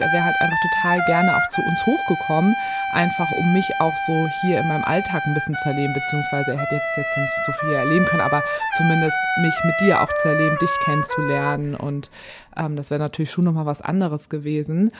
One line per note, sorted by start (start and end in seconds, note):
0.00 0.50 G5
0.50 0.98 A5
0.98 1.48 F5
1.52 5.52 G5
5.52 6.53 F#5
6.57 7.57 E5
7.57 8.58 D5
8.59 8.71 A5
8.71 9.07 G5
9.07 9.56 F#5
9.56 10.06 E5
10.07 10.56 D5
10.56 11.06 C#5
11.09 11.59 B4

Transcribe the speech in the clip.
er wäre halt einfach total gerne auch zu uns hochgekommen, einfach um mich auch so hier in meinem Alltag ein bisschen zu erleben, beziehungsweise er hätte jetzt jetzt nicht so viel erleben können, aber zumindest mich mit dir auch zu erleben, dich kennenzulernen und ähm, das wäre natürlich schon nochmal was anderes gewesen.